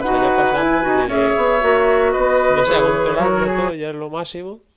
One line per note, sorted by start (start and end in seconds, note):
0.00 0.55 D#4
0.00 0.55 F#4
0.00 1.05 B4
0.00 0.55 F#5
0.55 0.81 E4
0.55 0.84 E4
0.55 1.07 G#5
0.81 1.06 D#4
0.81 1.08 F#4
1.06 1.33 C#4
1.06 1.60 G#4
1.06 2.12 C#5
1.06 2.12 E5
1.36 1.62 B3
1.60 2.15 A#3
1.60 2.65 F#4
2.12 2.66 B3
2.12 3.17 B4
2.12 2.64 D#5
2.65 3.18 E3
2.65 3.17 G#4
2.65 3.71 C#5
3.18 3.71 F#3
3.18 3.71 F#4
3.18 3.46 A#4
3.46 3.71 G#4